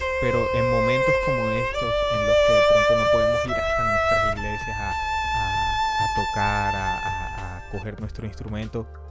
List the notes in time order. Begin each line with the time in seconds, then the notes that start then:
0.00 C5
1.73 D5
3.48 E5
4.36 A5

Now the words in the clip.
Pero en momentos como estos, en los que de pronto no podemos ir hasta nuestras iglesias a, tocar, a, coger nuestro instrumento,